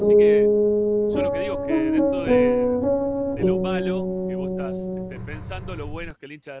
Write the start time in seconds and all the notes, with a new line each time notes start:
0.00 G#3
1.14 C#4
1.70 D#4
1.97 C#4
2.27 B3
2.81 C#4
3.41 F#3